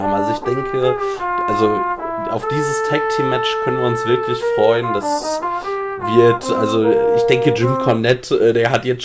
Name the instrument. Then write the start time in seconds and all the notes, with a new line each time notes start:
trombone
0.00 D4
0.44 G4
0.82 G#4
0.97 G4
1.19 F4
1.98 E4
2.41 A4
4.41 A#4
4.82 F4
5.01 D4
5.22 D#4
5.42 F4
5.63 G4
6.00 F4
6.41 C4
6.81 A#3
7.60 C4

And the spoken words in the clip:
haben. Also ich denke, also auf dieses Tag Team Match können wir uns wirklich freuen. Das wird, also ich denke, Jim Cornette, äh, der hat jetzt